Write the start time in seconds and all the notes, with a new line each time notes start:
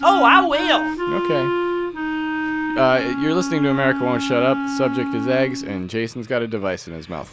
0.00 C#4
0.51 D#4
0.96 F4
1.92 D#4
2.90 C#4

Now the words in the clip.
Oh, I will. Okay. Uh, you're listening to America Won't Shut Up. The subject is eggs, and Jason's got a device in his mouth.